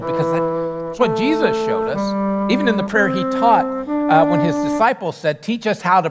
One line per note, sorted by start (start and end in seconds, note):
0.00 0.95 E3
0.99 1.93 A3
1.93 2.90 G3
2.92 3.85 C4
3.85 4.82 D4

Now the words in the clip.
Because that, that's what Jesus showed us. Even in the prayer he taught uh, when his disciples said, Teach us how to